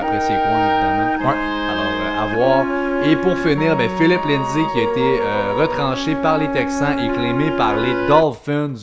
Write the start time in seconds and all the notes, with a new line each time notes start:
0.00 D#4 A#4 G5
1.17 G#3 C5 G#5
2.36 C#4 F4 C#5
3.54 F#3 F#4 A#5
4.11 G#3
4.73 A#3
5.31 B3
5.87 C#4 G#5
7.05 F4
7.67 B4